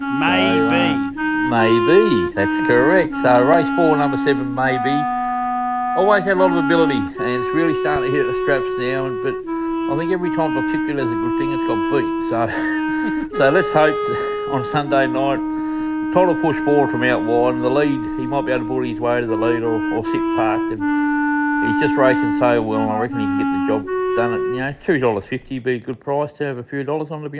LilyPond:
\new Staff \with { instrumentName = "clarinet" } { \time 4/4 \tempo 4 = 78 cis'4. dis'8 f'4 dis'4 | cis'2 b2~ | b16 cis'4 fis'2~ fis'8.~ | fis'16 e'4 dis'4 e'4.~ e'16~ |
e'16 dis'4 gis'2 dis'8.~ | dis'1~ | dis'4 e'8 dis'8 e'4 d'4~ | d'4. cis'16 b16 cis'4 fis'4 | }